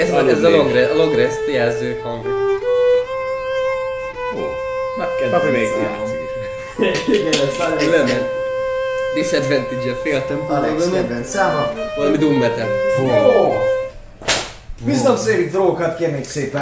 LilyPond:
\new Staff \with { instrumentName = "violin" } { \time 4/4 \tempo 4 = 138 a'1~ | a'4 g'4 b'4 c''4~ | c''4. b'8 c''2~ | c''2.~ c''8 b'8~ |
b'8 c''2.~ c''8~ | c''1~ | c''2 d''4 dis''4 | ais'4 c''4 d''4 c''4 | }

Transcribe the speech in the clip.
Ez, a- ez a long, re- a long rest jelző hang. Ó, Na, papi még játszik is. Igen, ez. Disadvantage-e féltem. Alex kedvenc száma. Valami Doom Metal. Jó! Wisdom saving throw-kat kérnék szépen.